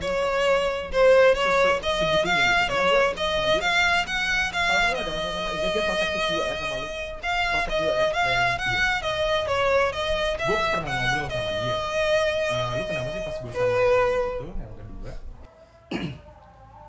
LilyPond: \new Staff \with { instrumentName = "violin" } { \time 4/4 \tempo 4 = 133 cis''2 c''4 cis''4 | dis''4 f''4 cis''4 dis''4 | f''4 fis''4 f''4 dis''4~ | dis''1 |
f''4 dis''4 f''4 fis''4 | dis''4 cis''4 dis''4 e''4 | fis''4 dis''2.~ | dis''2 b'2 | }